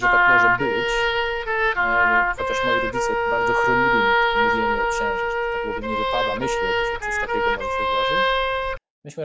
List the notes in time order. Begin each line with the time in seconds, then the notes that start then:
0.01 F4
0.58 A#4
1.46 A4
1.75 F4
2.37 C5
2.93 A#4
5.81 C5
6.39 A#4
7.00 G#4
7.27 A#4
7.59 C5